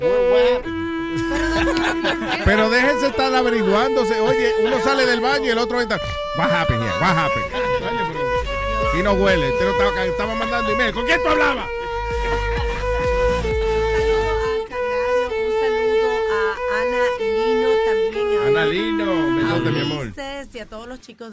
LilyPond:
\new Staff \with { instrumentName = "violin" } { \time 4/4 \tempo 4 = 96 b4 e'2. | b'4 a'2.~ | a'4. d''4. cis''4 | b'8 ais'8 b'8 cis''4 b'4.~ |
b'8 cis''4 b'4 ais'4.~ | ais'8 b'4 a'2 b'8~ | b'8 a'2 b'4 a'8~ | a'4 gis'4 e'2 | }